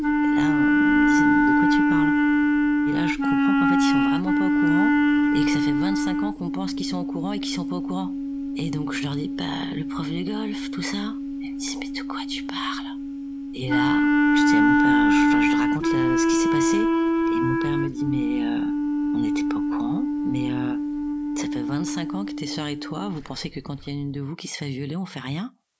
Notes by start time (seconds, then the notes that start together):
0.00 D4
3.17 C#4
4.22 D4
6.33 C#4
13.68 D4
15.79 E4
17.90 D4